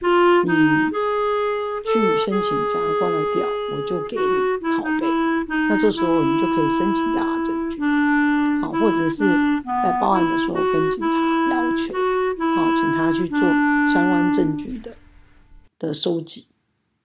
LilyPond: \new Staff \with { instrumentName = "clarinet" } { \time 4/4 \tempo 4 = 131 f'4 dis'4 gis'2 | a'4 gis'2.~ | gis'4 fis'4 e'8 dis'8 e'4 | dis'4 e'2.~ |
e'4 d'2 e'4 | d'4 b4 e'4 fis'4 | e'2 fis'4 e'4~ | e'4 d'2. | }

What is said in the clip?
你去申请检察官来调，我就给你拷贝。那这时候你就可以申请调查证据，好，或者是在报案的时候跟警察要求，好，请他去做相关证据的的收集